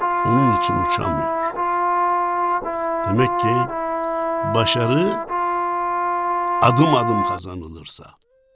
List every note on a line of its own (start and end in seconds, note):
0.00 1.01 F4
1.01 1.54 E4
1.55 2.61 F4
2.64 3.17 E4
3.17 3.68 F4
3.68 5.27 E4
5.28 7.39 F4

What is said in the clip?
Onun için uçamıyor. Demek ki başarı adım adım kazanılırsa,